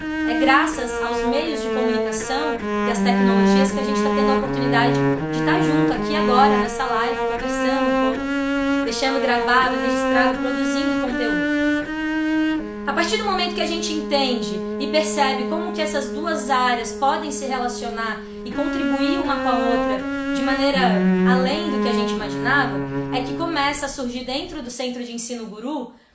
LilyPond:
\new Staff \with { instrumentName = "cello" } { \time 4/4 \tempo 4 = 81 dis'4 ais4 a4 ais8 gis8 | g4 gis4 cis4 dis4 | gis4 ais4 c'4 cis'4 | ais4 c'4 cis'4 d'4 |
dis'4 gis2.~ | gis1~ | gis4 cis'4 c'4 cis'4 | fis4 gis4 cis2 | }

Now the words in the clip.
é graças aos meios de comunicação e às tecnologias que a gente está tendo a oportunidade de estar tá junto aqui agora nessa live, conversando um pouco, deixando gravado, registrado, produzindo conteúdo. A partir do momento que a gente entende e percebe como que essas duas áreas podem se relacionar e contribuir uma com a outra de maneira além do que a gente imaginava, é que começa a surgir dentro do Centro de Ensino Guru